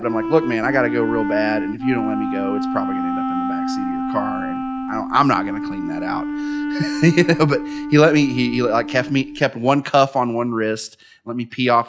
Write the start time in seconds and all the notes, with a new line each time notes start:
0.00 E4
0.59 D4
1.76 C4
5.29 D4